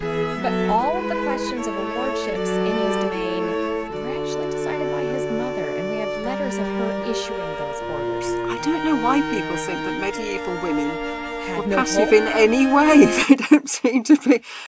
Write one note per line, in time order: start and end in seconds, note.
0.00 0.38 E3
0.00 0.77 B3
0.00 0.38 G#4
0.00 0.79 E5
0.39 0.78 F#3
0.39 0.78 A4
0.78 1.54 G#3
0.78 2.33 E4
0.78 1.56 B4
0.78 1.57 B4
1.54 2.32 A3
1.54 6.23 A4
1.54 2.35 C#5
2.33 2.72 F#3
2.33 3.11 F#4
2.33 3.11 D5
2.73 3.12 G3
3.11 3.89 A3
3.11 3.89 E4
3.11 3.89 C#5
3.89 6.22 D3
3.89 6.22 F#4
3.89 8.56 D5
6.22 7.00 G3
6.22 7.78 G4
6.22 12.46 A#4
7.05 7.81 A#3
7.80 8.59 A#2
7.80 8.57 F4
8.56 10.14 D#3
8.56 10.12 D#4
8.56 10.10 G5
10.10 11.69 A#3
10.10 11.68 D4
10.10 11.65 F5
11.69 12.08 D#4
11.69 12.86 D#4
11.69 12.45 G5
12.08 12.47 D4
12.45 13.23 C4
12.45 13.23 D#5
12.45 13.23 G#5
12.86 13.23 F4